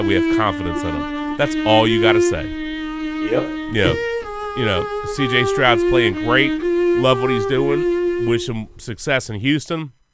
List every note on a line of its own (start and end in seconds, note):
0.00 0.44 E4
0.44 1.39 D4
1.39 1.86 D#4
1.86 2.33 F4
2.35 3.77 D#4
3.78 4.22 A#4
4.22 5.17 G#4
5.17 5.64 G4
5.66 6.12 F4
6.12 6.60 D#4
6.60 7.05 F4
7.05 7.52 G4
7.55 8.49 F4